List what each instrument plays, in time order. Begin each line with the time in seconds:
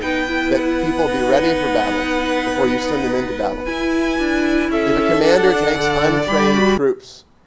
0.00 cello B3, viola D#4, violin B4 G5
0.27 viola E4
0.53 violin F#5
1.05 viola D#4
3.65 viola E4, cello E4, violin G#5
4.18 cello D4
4.69 cello C#4, violin A4 E5
5.20 viola D4, cello D4, violin F#5
5.73 cello D3, viola A4, violin D5
6.26 cello G3, viola G4, violin B5
6.53 viola F#4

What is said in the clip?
that people be ready for battle before you send them into battle. If a commander takes untrained troops